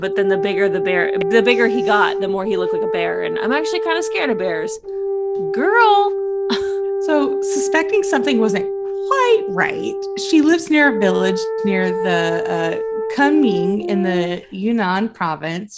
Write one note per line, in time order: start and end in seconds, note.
0.00 2.40 G4
2.43 4.83 A4
4.83 10.81 G4
10.81 13.19 A4
13.19 13.78 G4
13.78 14.38 F4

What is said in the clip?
But then the bigger the bear, the bigger he got, the more he looked like a bear. And I'm actually kind of scared of bears. Girl. So, suspecting something wasn't quite right, she lives near a village near the uh, Kunming in the Yunnan province.